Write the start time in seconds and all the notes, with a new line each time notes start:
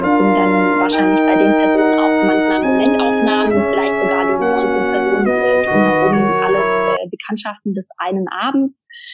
0.00 D4 F4 A#4 F5
0.89 D#4 G5
1.78 F#5
2.62 C4 G#4 G#5
3.50 C#4 E5
4.38 A#3 F#4 F#5
5.24 B3 D#5
5.66 D#3 F#4 B4
6.12 F#3 A#4 C#5
6.55 E4